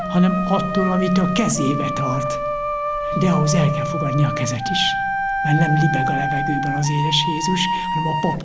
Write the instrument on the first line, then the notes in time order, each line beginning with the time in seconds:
flute
0.00 D#5
1.54 D5
4.57 G5
6.83 A#5